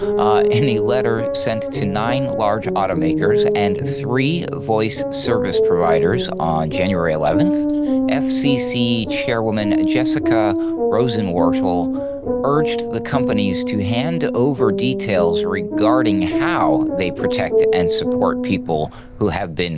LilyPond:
\new Staff \with { instrumentName = "tuba" } { \time 4/4 \tempo 4 = 103 gis2 cis'4 cis8 cis'8~ | cis'8 fis8 dis8 gis4 cis4.~ | cis8 cis'8 b8 a8 gis8 fis4 cis'8~ | cis'8 d'4 c'4 b4 cis'8~ |
cis'8 dis'4 e'4 ais4 c'8~ | c'8 cis'8 b8 ais4 b4.~ | b4 g4 gis4 dis'4 | e'8 dis'8 cis'8 b8 a4 b4 | }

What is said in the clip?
uh, in a letter sent to nine large automakers and three voice service providers on January 11th, FCC Chairwoman Jessica Rosenworcel urged the companies to hand over details regarding how they protect and support people who have been